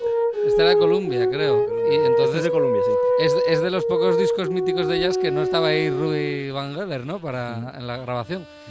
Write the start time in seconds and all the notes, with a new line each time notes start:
0.00 A#4
0.33 G#4
1.03 F#4
1.34 G#4
1.67 A#4
2.36 B4
3.73 A#4
4.41 F#4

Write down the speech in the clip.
Este era de Columbia, creo. Y Entonces entonces es de Colombia, sí. es, de- es de los pocos discos míticos de jazz que no estaba ahí Ruby Van Gelder, ¿no? Para, En la grabación.